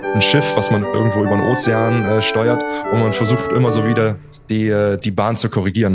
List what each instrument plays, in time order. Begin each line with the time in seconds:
0.00 tuba G3, trombone D4, horn B4, trumpet G5
0.80 tuba B3, trombone G4, horn D5, trumpet A#5
1.02 tuba G3
1.22 tuba D4, trombone F#4, trumpet A5
1.43 horn C5
1.62 tuba E4, trombone G4, horn B4, trumpet G5
2.01 tuba C#4, trombone E4, horn A4
2.41 tuba D4, trombone D4, trumpet F#5
2.83 tuba G3, horn B4, trumpet E5
3.03 trombone C#4
3.13 trombone B3
3.23 tuba A3, trombone C#4, horn A4
3.64 tuba D3, trombone F#4, trumpet D5